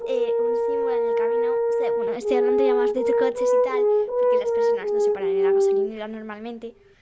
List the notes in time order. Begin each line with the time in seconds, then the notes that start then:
0.00 A#4
2.21 G#4
2.96 A#4
3.34 B4
3.69 G#4
4.07 B4
4.43 A#4
4.80 G#4
5.18 G4